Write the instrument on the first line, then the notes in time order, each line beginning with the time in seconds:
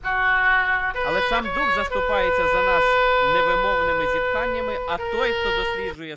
oboe
0.03 F#4
0.94 B4
1.44 C#5
1.90 B4
4.98 A#4